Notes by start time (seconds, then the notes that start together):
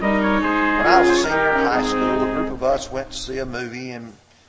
0.00 G3 D#4 A#4 D#5
0.22 C#5
0.41 G#3 G#4 C5
0.83 C#3 F4 A#4
1.08 C5
1.16 C#5
1.23 D#3 D#4 G4 A#4
1.53 C#4
1.70 G#2 C4 D#4 G#4